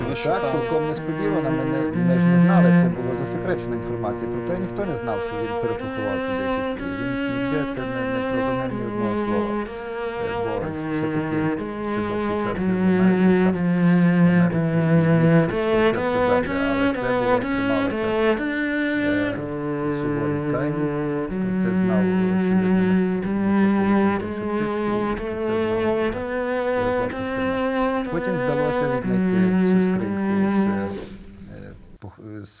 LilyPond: \new Staff \with { instrumentName = "cello" } { \time 4/4 \tempo 4 = 62 ais4 dis4 f4 ais,4~ | ais,4 ais4 c'4 cis'4 | c'4 gis4 ais4 dis4 | gis4 fis4 f4 e4 |
a8 b8 cis'8 b8 cis'8 a8 d'4 | d2 fis2 | g4 gis4 a4 b4 | c'4 b4 fis4 g4 | }